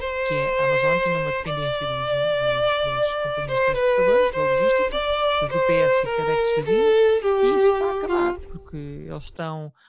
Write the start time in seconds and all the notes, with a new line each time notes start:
0.00 C5
1.45 D5
3.48 C5
3.74 B4
4.32 C5
4.91 D5
5.50 C5
6.04 A#4
6.66 A4
7.21 G4
8.07 F4